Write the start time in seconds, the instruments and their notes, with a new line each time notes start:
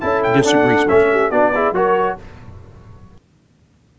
0.00 tuba C#4, trombone E4, horn A4, trumpet A5
0.23 trumpet G5
0.43 trombone D4, tuba D4, trumpet F#5
0.88 tuba A3, trombone C#4, trumpet E5
1.11 horn G4
1.30 tuba B3, trombone D4, horn F#4, trumpet D5
1.54 trombone E4, horn G#4
1.72 tuba F#3, trombone F#4, horn A#4, trumpet C#5